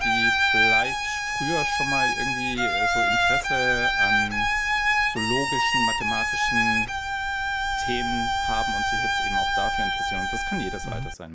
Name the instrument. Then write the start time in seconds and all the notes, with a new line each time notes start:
violin
0.00 G5
0.84 G#5
2.56 F5
3.43 G5
4.31 G#5
5.16 A#5
6.00 G#5
6.87 G5